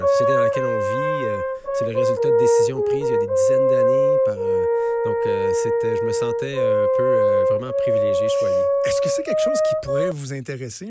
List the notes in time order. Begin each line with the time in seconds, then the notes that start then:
0.00 C#5
0.53 C5
1.64 C#5
1.93 C5
2.16 A#4
2.74 G#4
3.00 A#4
3.28 C5
4.36 A#4
6.52 C5
7.65 C#5
9.26 D#5
9.84 C#5